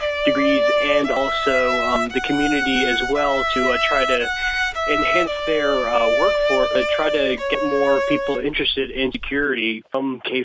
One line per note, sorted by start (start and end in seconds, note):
0.00 1.03 D5
1.03 2.09 E5
2.10 3.14 F#5
3.14 4.19 E5
4.21 4.73 F#5
4.74 5.26 E5
5.26 7.37 D5
7.38 8.43 C#5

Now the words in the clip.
degrees and also um, the community as well to uh, try to enhance their uh, workforce, uh, try to get more people interested in security from K